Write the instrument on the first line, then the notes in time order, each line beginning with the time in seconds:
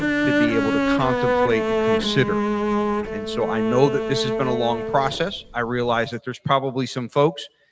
cello
0.00 D4
0.49 C#4
1.00 B3
1.50 A3
2.03 G#3
3.05 A3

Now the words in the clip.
to be able to contemplate and consider. And so I know that this has been a long process. I realize that there's probably some folks